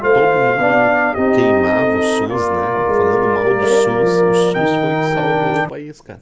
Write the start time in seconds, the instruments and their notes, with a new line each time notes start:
0.00 tuba A3, trombone F4, horn C5, trumpet F5
0.58 tuba B3, trombone D4, horn D5
1.13 tuba C4, trombone D#4, horn G4, trumpet D#5
1.74 horn A4
2.28 tuba A#3, trombone F4, horn A#4, trumpet D5
2.87 tuba G#3
3.41 tuba G3, trombone A#3
4.00 tuba F3
4.54 tuba D#3, trombone D#4, trumpet G5
5.14 trombone D4